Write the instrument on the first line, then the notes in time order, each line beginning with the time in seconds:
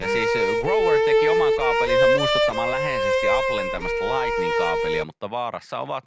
violin
0.01 A#4
0.64 A4
1.59 A#4
1.86 C5
2.18 D5
2.52 C5
3.80 A#4